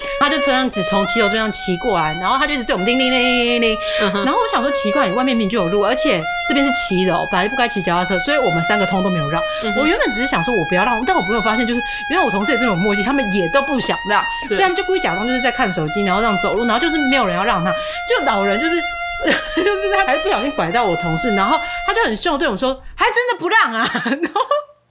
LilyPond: \new Staff \with { instrumentName = "violin" } { \time 4/4 \tempo 4 = 87 cis''4 dis''8 f''8 fis''2 | f''4 dis''4 cis''2 | dis''4 f''4 gis''4. fis''8 | f''4 dis''4 f''8 fis''8 gis''4 |
fis''4 gis''4 f''8 fis''8 gis''4 | ais''4 fis''2 f''4 | fis''4 dis''4 f''2 | dis''2 f''2 | }